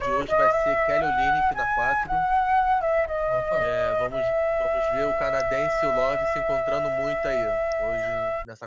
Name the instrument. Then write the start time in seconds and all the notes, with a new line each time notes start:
flute
0.00 C#5
0.28 D#5
0.52 E5
1.01 F#5
1.54 G#5
2.07 F#5
2.81 E5
3.07 D#5
4.10 E5